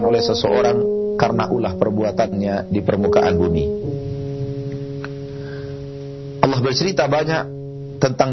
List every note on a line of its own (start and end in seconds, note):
0.00 0.42 A#3
0.46 1.30 G#3
1.30 2.97 F#3
2.97 3.81 G#3
3.83 8.05 C#3